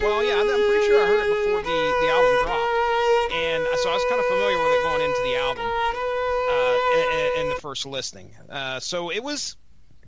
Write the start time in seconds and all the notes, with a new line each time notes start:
0.00 G#4
1.64 B4
2.47 A#4
3.29 B4
5.56 A#4
5.94 B4